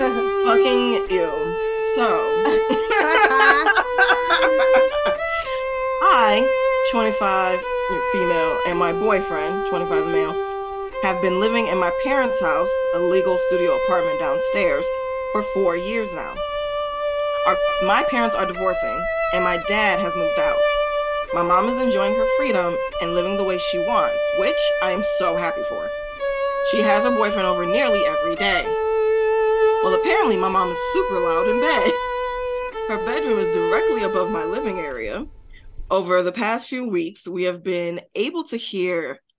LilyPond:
\new Staff \with { instrumentName = "violin" } { \time 4/4 \tempo 4 = 55 g'4 a'2~ a'8 b'8 | c''8 d''16 e''16 c''2 b'4 | g'2 c''2~ | c''2. d''4~ |
d''4 e''4 d''4. c''8~ | c''4 d''2. | cis''4 d''4 f''16 a'4.~ a'16 | b'2 a'2 | }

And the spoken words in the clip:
Fucking ew. So I, 25 female, and my boyfriend, 25 male, have been living in my parents' house, a legal studio apartment downstairs, for four years now. Our my parents are divorcing, and my dad has moved out. My mom is enjoying her freedom and living the way she wants, which I am so happy for. She has her boyfriend over nearly every day. Well, apparently, my mom is super loud in bed. Her bedroom is directly above my living area, over the past few weeks, we have been able to hear